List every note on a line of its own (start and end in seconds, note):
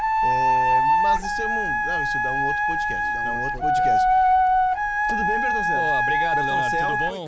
0.00 1.18 A5
1.21 3.57 G#5
3.59 4.74 F#5
4.74 7.10 G#5